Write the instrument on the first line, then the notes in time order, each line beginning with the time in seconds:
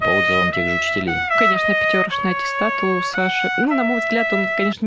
trumpet
0.00 D#5
0.52 E5
1.06 F#5
1.29 E5
1.55 D#5
2.10 C#5
3.13 F#5
3.70 E5